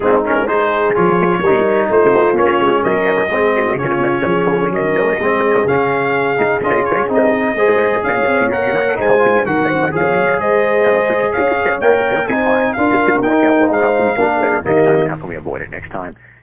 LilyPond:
<<
  \new Staff \with { instrumentName = "trumpet" } { \time 4/4 \tempo 4 = 127 gis'8 ais'8 c''4 cis''2 | c''4 cis''4 dis''2 | cis''2 dis''2 | f''2 dis''8 cis''8 dis''4~ |
dis''4 f''4 fis''4 gis''4 | fis''4 f''4 dis''2 | f''4 g''4 gis''4 f''4 | g''4 f''2 dis''4 | }
  \new Staff \with { instrumentName = "horn" } { \time 4/4 dis'4 gis'2 ais'4 | f'2 ais'4 gis'8 fis'8 | f'4 gis'4 ais'4 gis'4~ | gis'1 |
c''4 cis''2 c''4 | ais'8 c''8 cis''4 c''2 | cis''2 c''4 ais'4~ | ais'4 c''4 ais'8 gis'8 g'4 | }
  \new Staff \with { instrumentName = "trombone" } { \time 4/4 c'8 cis'8 dis'4 f'4 dis'4~ | dis'4 cis'2 c'4 | cis'2. c'4 | cis'4. dis'8 f'4 dis'4 |
gis'2 ais'4 dis'8 f'8 | fis'4 gis'2.~ | gis'4 ais'4 dis'4 f'4 | dis'2 d'4 ais4 | }
  \new Staff \with { instrumentName = "tuba" } { \time 4/4 gis2 f4 g4 | a4 ais8 gis8 fis4 gis4 | cis4 f4 fis4 gis4 | cis2 cis'4 c'4 |
gis4 cis'8 c'8 ais4 gis4 | dis4 f8 fis8 gis2 | cis'4 ais4 c'4 d'4 | dis'4 gis4 ais4 dis4 | }
>>